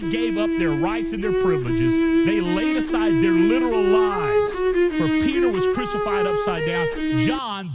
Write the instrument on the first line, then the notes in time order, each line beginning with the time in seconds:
viola
0.02 E4
1.21 F#4
1.67 E4
2.44 D#4
2.89 E4
3.71 F#4
4.10 G#4
4.54 F#4
4.74 F4
4.90 D#4
5.33 F4
5.54 F#4
5.75 G#4
6.56 A#4
6.95 D#4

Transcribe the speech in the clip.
gave up their rights and their privileges. They laid aside their literal lives. For Peter was crucified upside down. John,